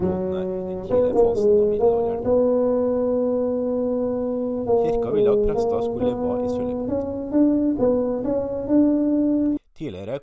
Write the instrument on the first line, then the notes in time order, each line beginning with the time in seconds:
tuba
0.00 F#3
0.89 B3
1.14 A#3
1.35 G#3
1.79 A#3
2.24 B3
4.66 A#3
5.09 G#3
5.54 A#3
5.99 B3
6.88 C#4
7.31 D4
7.79 B3
8.24 C#4
8.67 D4